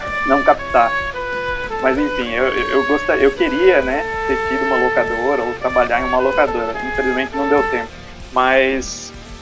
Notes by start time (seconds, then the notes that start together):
0.00 D5
0.57 C#5
1.14 B4
1.69 A4
1.96 B4
2.25 C#5
3.37 B4
3.92 A4
5.60 D5
5.91 C#5
6.18 B4
6.46 A4
6.73 G#4
7.32 A4